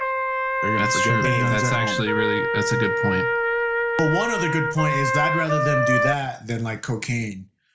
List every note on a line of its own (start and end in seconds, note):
0.00 2.05 C5
2.06 4.77 A#4
4.77 5.45 C5
5.48 6.13 D5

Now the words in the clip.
They're gonna that's forget true their guns that's at home. actually really that's a good point Well, one other good point is I'd rather them do that than like cocaine